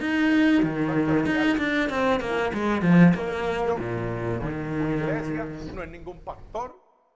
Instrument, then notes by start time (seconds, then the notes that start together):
cello
0.00 D#4
0.63 D#3
1.25 D#4
1.57 D4
1.89 C4
2.20 A#3
2.53 G#3
2.82 F3
3.14 A#3
3.78 A#2
4.41 D#3